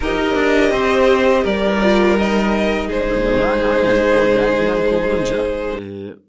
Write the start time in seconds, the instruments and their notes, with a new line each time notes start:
0.00 cello D#4, viola G4, violin A#4 D#5
0.34 cello D4
0.70 cello C4, violin C5
1.43 cello G3, violin A#4 D5
1.82 viola F4
2.18 viola D#4, violin D#5
2.87 cello G#3, violin G#4 C5